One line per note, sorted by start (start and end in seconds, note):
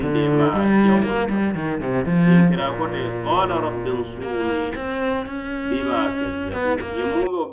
0.02 0.53 D3
0.53 1.02 G3
1.02 1.28 A#3
1.29 1.55 G3
1.55 1.80 D#3
1.80 2.05 C3
2.05 2.55 F3
2.55 4.21 A#2
4.21 4.72 A#3
4.75 5.26 C4
5.26 6.52 C#4
6.52 6.77 B3
6.80 7.27 A#3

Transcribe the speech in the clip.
n deema jawolu kam. Dinkira kote qala rabbi nsuruni bima kazzabun. Ye mumo